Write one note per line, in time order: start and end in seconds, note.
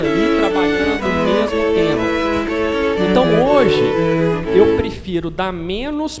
0.00 0.49 C#4
0.00 0.50 E4
0.00 0.98 A4
0.00 0.53 E5
0.49 0.99 D4
0.49 0.74 D4
0.49 1.01 F#5
0.74 0.99 C#4
0.98 1.47 G#3
0.98 1.49 B3
0.98 1.48 B4
0.98 1.25 E5
1.25 1.48 D5
1.47 2.21 A3
1.47 2.97 E4
1.47 1.95 A4
1.47 1.73 C#5
1.74 1.98 D5
1.95 2.45 B4
1.95 2.47 E5
2.21 2.46 G#3
2.47 2.72 A3
2.47 3.20 A4
2.47 2.96 C#5
2.72 2.97 C#4
2.96 3.21 F#3
2.96 3.21 D4
2.96 3.45 D5
3.21 3.46 E3
3.21 3.45 E4
3.21 3.45 G#4
3.45 3.95 D3
3.45 3.93 F#4
3.45 4.17 A4
3.45 3.70 C#5
3.71 4.43 B4
3.93 4.44 E3
3.93 4.30 E4
4.17 4.42 G#4
4.31 4.43 D4
4.43 4.93 A2
4.43 4.94 C#4
4.43 4.93 E4
4.43 4.93 A4